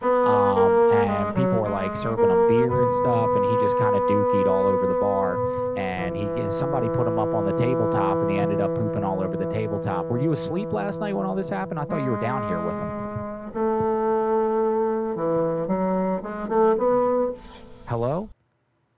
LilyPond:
\new Staff \with { instrumentName = "bassoon" } { \time 4/4 \tempo 4 = 111 b4 ais4 gis8 fis8 gis4 | ais4 b2.~ | b2. e4~ | e1~ |
e1~ | e2 gis2~ | gis4 a2. | e4 fis4 gis8 a8 b4 | }